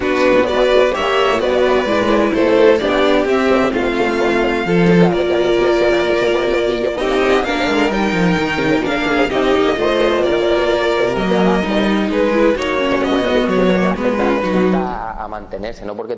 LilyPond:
<<
  \new Staff \with { instrumentName = "violin" } { \time 4/4 \tempo 4 = 129 b'4 d''4 e''4 d''4~ | d''4 c''4 d''4 e''4 | f''2. d''4~ | d''2. dis''4 |
f''4 g''2 f''4 | dis''2 d''2 | dis''2 b'4 cis''4 | dis''4 cis''4 b'2 | }
  \new Staff \with { instrumentName = "violin" } { \time 4/4 fis'4 b'4 cis''4 b'4~ | b'4 a'4 g'2 | f'2 a'4 ais'4~ | ais'2. g'4 |
ais'2.~ ais'8 gis'8 | g'4 c''4 ais'2~ | ais'2 gis'4 fis'4~ | fis'2~ fis'8 f'8 fis'4 | }
  \new Staff \with { instrumentName = "viola" } { \time 4/4 d'4 fis'4 g'4 fis'4 | e'2 d'4 c'4~ | c'2 f'2~ | f'2. dis'4 |
d'4 dis'2 d'4 | dis'4 f'2. | ais4 dis'4. e'8 dis'8 cis'8~ | cis'8 b4 ais8 b8 cis'8 dis'4 | }
  \new Staff \with { instrumentName = "cello" } { \time 4/4 b2 ais4 b4 | gis4 a4 b4 c'4 | a2 f4 ais4~ | ais2. c'4 |
ais8 gis8 g8 f8 dis4 ais4 | c'8 ais8 a4 ais2 | fis4 g4 gis4 ais4 | b4 fis4 gis4 fis4 | }
>>